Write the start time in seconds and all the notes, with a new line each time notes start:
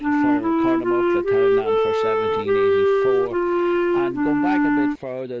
0.00 D4
0.40 E4
0.81 F4
1.23 G4
1.63 A4
2.45 G4
3.30 F4
4.12 D4